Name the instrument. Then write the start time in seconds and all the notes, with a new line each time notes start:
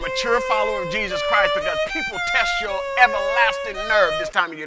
violin
0.01 C5
1.09 D5
1.61 D#5
1.88 G5
2.12 F5
2.68 C#5
3.74 D#5